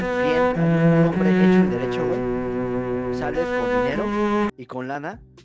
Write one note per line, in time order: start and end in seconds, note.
0.00 0.55 B3
0.55 1.11 E3
1.15 1.67 F#3
1.67 3.34 B2
3.34 3.90 B3
3.94 4.50 G#3